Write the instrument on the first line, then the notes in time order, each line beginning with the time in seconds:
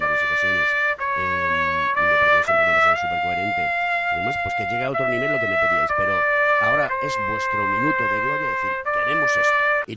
trumpet
0.00 D5
0.98 C#5
1.94 D5
2.46 E5
2.94 F5
4.93 E5
5.88 D5
6.89 C5
8.85 D5